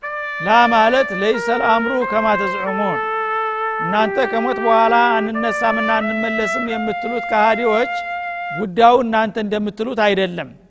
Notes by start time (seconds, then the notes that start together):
0.02 D5
1.33 A#4
2.00 C5
2.66 A4
3.98 G4
5.34 D5
6.00 E5
6.69 F5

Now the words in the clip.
ላ ማለት ለይሰ ልአምሩ ከማ ተዝዑሙን። እናንተ ከሞት በኋላ አንነሳምና አንመለስም የምትሉት ከሃዲዎች ጉዳዩ እናንተ እንደምትሉት አይደለም።